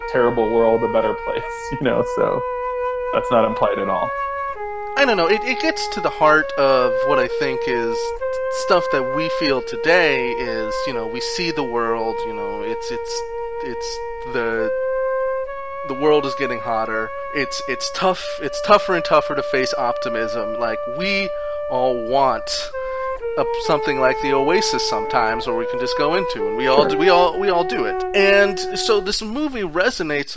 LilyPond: \new Staff \with { instrumentName = "flute" } { \time 4/4 \tempo 4 = 66 ais'2 b'2 | cis''4 gis'2 cis''8 c''8 | ais'4 c''4. ais'4 c''8 | ais'1 |
c''4 cis''2. | d''1~ | d''4 c''8 ais'8 a'2 | b'4 a'8 g'8 fis'2 | }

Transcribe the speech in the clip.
terrible world a better place, you know. So that's not implied at all. I don't know. It it gets to the heart of what I think is stuff that we feel today is, you know, we see the world, you know, it's it's it's the the world is getting hotter. It's it's tough. It's tougher and tougher to face optimism. Like we all want a, something like the Oasis sometimes, where we can just go into, and we all Sure. do, we all we all do it. And so this movie resonates